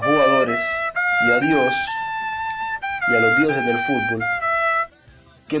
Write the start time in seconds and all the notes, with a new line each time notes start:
0.01 D5
0.47 E5
0.94 F5
1.41 G5
1.86 A5
2.81 G5
3.00 F5
3.48 G5
4.19 F5
4.40 E5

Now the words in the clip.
jugadores y a Dios y a los dioses del fútbol, que